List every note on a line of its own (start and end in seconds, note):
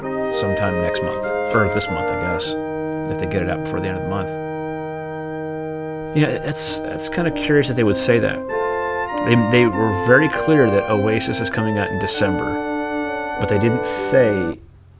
0.00 0.31 C4
0.00 1.83 D#4
0.00 0.61 G4
0.00 1.23 D#5
0.31 0.61 A#3
0.63 0.93 G#3
0.63 1.84 C5
0.93 1.23 G3
1.23 1.84 G#3
1.23 2.41 F5
1.83 2.42 A#3
1.83 2.43 D4
1.83 7.86 A#4
2.41 6.66 D#3
2.41 8.49 D#4
2.41 8.47 G5
6.67 7.27 D#4
7.29 7.86 D4
7.86 8.47 C4
7.86 9.08 C5
8.48 9.09 A3
8.48 10.93 F4
8.48 9.07 A5
9.07 9.70 D4
9.07 9.71 D5
9.07 9.68 A#5
9.70 10.30 C4
9.70 10.31 A4
9.70 10.32 A5
10.31 10.91 A#3
10.31 10.92 D5
10.31 11.53 G5
10.91 11.52 C4
10.91 12.13 E4
10.91 11.22 C5
11.24 11.54 A#4
11.54 12.14 C#4
11.54 13.34 A4
11.54 12.13 A5
12.13 14.54 D4
12.13 13.03 D4
12.13 14.54 F#5
13.03 13.34 C#4
13.34 13.64 B3
13.34 14.54 B4
13.64 13.94 A3
13.96 14.26 G3
14.26 14.54 F#3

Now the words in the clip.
sometime next month or this month, I guess, if they get it out before the end of the month. You know, it's that's kind of curious that they would say that. They they were very clear that Oasis is coming out in December, but they didn't say